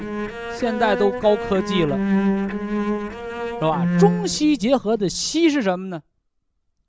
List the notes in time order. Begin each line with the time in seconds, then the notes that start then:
0.00 G#3
0.29 A#3
0.61 B3
1.23 A#3
1.56 G#3
1.87 G3
2.49 G#3
3.11 A#3
3.72 F3